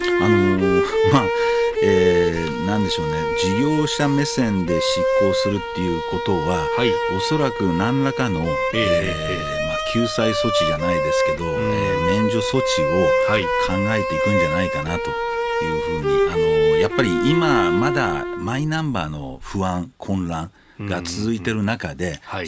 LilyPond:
\new Staff \with { instrumentName = "violin" } { \time 4/4 \tempo 4 = 103 f'4 g'8 a'8 ais'4 a'4 | ais'1 | c''4. ais'2~ ais'8~ | ais'2~ ais'8 c''8 d''8 dis''8~ |
dis''4. d''4 c''4 b'8~ | b'4. c''4. b'8 c''8~ | c''4. ais'2 g'8 | a'4 f'2. | }